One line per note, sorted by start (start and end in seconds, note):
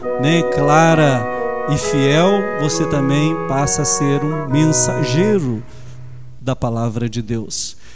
0.00 0.88 B3
0.00 0.45 B3
0.00 0.90 F#4
0.00 1.81 D#5
0.45 0.90 C#4
0.88 1.35 B3
0.88 1.78 F#4
0.88 3.60 B4
1.36 1.80 A#3
1.80 2.25 G#3
1.80 3.57 G#4
1.80 2.24 E5
2.24 2.68 F#3
2.24 2.68 D#5
2.68 3.57 E3
2.68 4.49 C#5
3.57 4.48 F#3
3.57 4.25 F#4
3.57 4.50 A#4
4.28 4.48 E4
4.48 5.39 B2
4.48 5.37 D#4
4.48 5.39 F#4
4.48 5.39 B4